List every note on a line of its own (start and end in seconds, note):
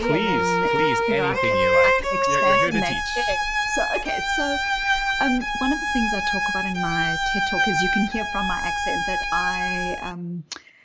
0.01 1.34 A#4
1.34 2.01 C5
2.03 2.70 C#5
2.71 4.04 G#5
4.04 5.39 G5
5.40 6.74 G#5
6.74 8.09 G5
8.11 10.12 G#5